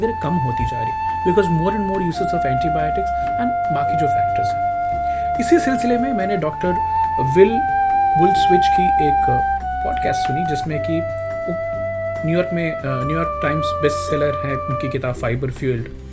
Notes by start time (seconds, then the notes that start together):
0.00 A5
2.12 F5
6.42 A5
7.48 G5
9.58 F#5
10.70 E5
12.84 D5